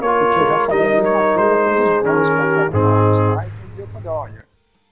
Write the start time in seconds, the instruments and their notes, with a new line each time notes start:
0.00 tuba A#3, trombone F4, horn A#4, trumpet C#5
0.38 tuba G#3
0.70 tuba G3, trombone D#4, trumpet D#5
1.04 trumpet C#5
1.37 tuba G#3, trumpet C5
1.70 horn G#4
2.03 tuba D#3, trombone C#4, trumpet A#4
2.38 horn G4
2.70 tuba G#2, trombone C4, horn D#4, trumpet G#4